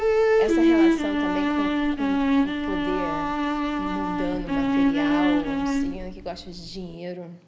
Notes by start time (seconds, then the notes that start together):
0.00 A4
0.49 E4
0.97 D4
1.97 C#4
2.46 D4
4.48 C#4
4.93 D4
5.44 C#4